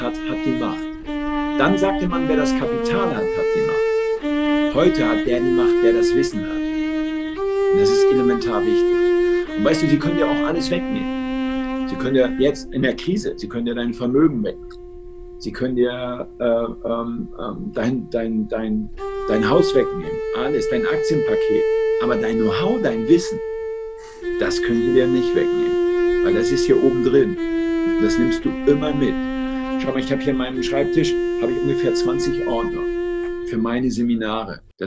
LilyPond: \new Staff \with { instrumentName = "viola" } { \time 4/4 \tempo 4 = 57 dis'4 d'4 c'8 ais8 a'4 | d'8 dis'8 f'4 dis'4 g'4 | f'4 dis'8 d'8 c'2 | f'1~ |
f'2 g'4 a'4~ | a'2. f'4~ | f'2 e'4 c'4~ | c'4 f'2. | }